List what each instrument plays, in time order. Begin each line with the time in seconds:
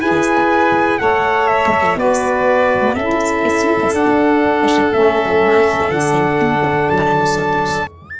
0.00 tuba E4, saxophone G#4, violin B4, trumpet G#5
0.98 tuba A3, saxophone A4, violin C#5, trumpet F#5
1.47 trumpet E5
1.95 tuba B3, saxophone F#4, violin B4, trumpet D5
2.94 tuba C#4, saxophone E4, violin A4, trumpet E5
3.92 saxophone D4, tuba D4, trumpet F#5
4.91 tuba A3, saxophone C#4, trumpet E5
5.89 tuba D3, saxophone D4, trumpet F#5
6.89 tuba F#3, trumpet A5